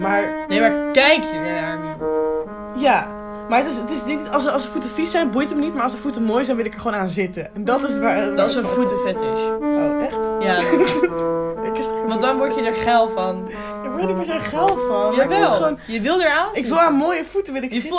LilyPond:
\new Staff \with { instrumentName = "bassoon" } { \time 4/4 \tempo 4 = 122 dis'4 d'4 dis'2 | dis4 gis2.~ | gis1~ | gis2.~ gis8 cis'8~ |
cis'4. b4 a4 d'8~ | d'8 a4 b4 e4 a8~ | a2.~ a8 gis8~ | gis8 fis8 gis8 e8 b4 e4 | }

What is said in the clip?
Maar Nee, maar kijk je ernaar, Milou. ja... Maar het is, het is niet, als, de- als de voeten vies zijn, boeit het me niet. Maar als de voeten mooi zijn, wil ik er gewoon aan zitten. En dat is waar... waar Dat is een voetenfetish. Oh, echt? Ja, Ik want dan word je er geil van. Ik word er per se geil van. Jawel, gewoon... je wil eraan Ik wil aan mooie voeten wil ik Je zitten.